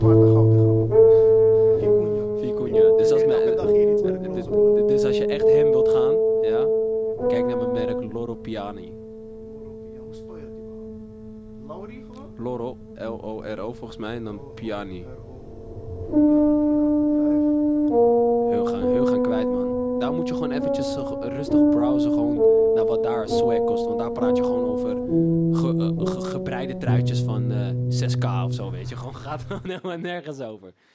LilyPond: \new Staff \with { instrumentName = "tuba" } { \time 4/4 \tempo 4 = 67 a,4 a4 gis4 a4 | gis8 fis8 gis4 a2 | b4 a2.~ | a1~ |
a2 d'2 | ais4 b2 cis'4 | d'4 a4 ais4 b4 | e4 fis4 b,2 | }